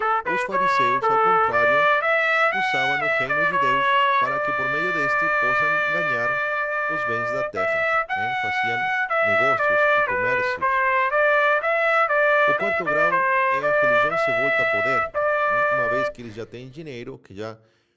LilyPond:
\new Staff \with { instrumentName = "trumpet" } { \time 4/4 \tempo 4 = 119 a'8 b'8 cis''4 a'4 d''4 | e''4 fis''4 e''8 d''8 cis''4~ | cis''8 d''2.~ d''8~ | d''2. e''4 |
fis''2 e''4 d''4 | b'4 c''4 d''4 e''4 | d''4 e''8 d''8 c''4 d''4 | e''2 d''2 | }